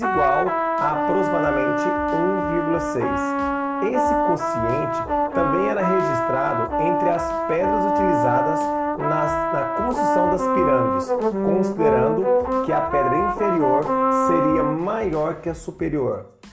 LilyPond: \new Staff \with { instrumentName = "trombone" } { \time 4/4 \tempo 4 = 130 fis'4 e'4 d'2~ | d'2~ d'8 cis'4.~ | cis'8 d'4 e'4. d'8 cis'8~ | cis'8 e'2 d'4 e'8~ |
e'8 d'2. e'8~ | e'4. d'4 c'4. | b16 a16 g4 a4 b8 c'8 e'8 | f'4 e'8 d'8 c'2 | }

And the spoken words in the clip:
igual a aproximadamente 1,6. Esse quociente também era registrado entre as pedras utilizadas na, na construção das pirâmides, considerando que a pedra inferior seria maior que a superior.